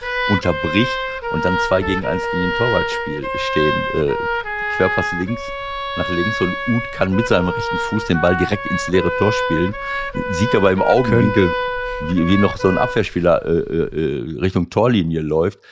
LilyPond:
\new Staff \with { instrumentName = "oboe" } { \time 4/4 \tempo 4 = 148 b'4 c''2 ais'4~ | ais'8 a'8 ais'2. | c''2 ais'4 gis'4~ | gis'4 cis''2.~ |
cis''4. b'8 ais'2 | fis'4 cis''4 b'2 | cis''4 b'4. ais'8 b'4~ | b'2 cis''4 b'4 | }